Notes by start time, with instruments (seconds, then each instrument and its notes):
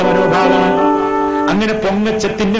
0.00 tuba B3, trombone D4, horn G4, trumpet B4
0.41 tuba C4
0.76 tuba D4, trumpet A4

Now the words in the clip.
മനോഭാവം. അങ്ങനെ പൊങ്ങച്ചത്തിന്